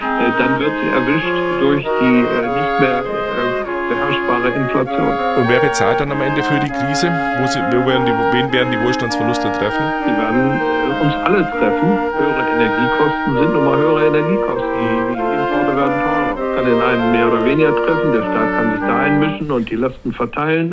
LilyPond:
<<
  \new Staff \with { instrumentName = "flute" } { \time 4/4 \tempo 4 = 99 gis'8 ais'8 c''4 cis''4 dis''4 | f''4 dis''4 cis''4. dis''8 | f''4 g''4 gis''8 fis''8 f''4~ | f''4 g''4 gis''2 |
g''2 f''2 | g''2 d''2 | c''4 f''2 dis''4 | f''8 dis''8 d''2 ais'4 | }
  \new Staff \with { instrumentName = "oboe" } { \time 4/4 dis'4 gis'2 ais'8 c''8 | cis''4 c''4 gis'2 | cis''2 c''4 gis'4~ | gis'4 ais'4 gis'4 ais'4~ |
ais'4 c''2 ais'4~ | ais'1 | g'4 c''4 d''4 c''4~ | c''4 ais'4 a'4 g'4 | }
  \new Staff \with { instrumentName = "clarinet" } { \time 4/4 c'8 cis'8 dis'4 f'4 fis'4 | gis'4. fis'8 f'4. fis'8 | gis'4 ais'4 dis'4 cis'4~ | cis'2 dis'4 ais4 |
dis'2. d'4 | dis'2 f'2 | e'4 f'4 d'4 g'4 | f'2 d'2 | }
  \new Staff \with { instrumentName = "bassoon" } { \time 4/4 gis2 f4 dis4 | cis4 gis4 cis2 | cis'8 c'8 ais4 gis4 cis4 | cis'8 c'8 ais4 c'4 d'4 |
dis'8 d'8 c'8 ais8 gis4 ais4 | dis2 ais2~ | ais4 a8 d'8 b4 c'8 ais8 | a4 ais4 fis4 g4 | }
>>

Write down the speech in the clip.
Äh, dann wird sie erwischt durch die äh, nicht mehr äh, beherrschbare Inflation. Und wer bezahlt dann am Ende für die Krise? Wo, sie, wo werden die, wen werden die Wohlstandsverluste treffen? Sie werden äh, uns alle treffen. Höhere Energiekosten sind nun mal höhere Energiekosten. Mhm. Die Importe werden teurer. Kann den einen mehr oder weniger treffen. Der Staat kann sich da einmischen und die Lasten verteilen.